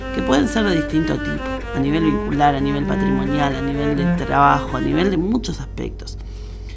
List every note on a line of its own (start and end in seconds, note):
0.00 0.43 C4
0.43 0.90 D4
0.93 1.16 D#4
1.16 1.38 D4
1.38 1.61 C4
1.62 1.85 A#3
1.85 2.32 G#3
2.34 2.58 A#3
2.59 2.81 G#3
2.81 3.27 G3
3.27 3.50 C4
3.52 3.74 A#3
3.74 3.96 A3
3.96 4.18 F3
4.18 4.42 A#3
4.43 4.67 C4
4.70 4.91 D#4
4.91 5.14 C4